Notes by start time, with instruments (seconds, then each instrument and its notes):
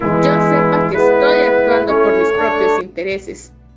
0.00 tuba E3, trombone G#3, horn B3, trumpet E4
0.92 tuba G#3, trombone B3, horn E4, trumpet B4
1.86 tuba A3, trombone C#4, trumpet C#5
2.34 trombone D4, horn A4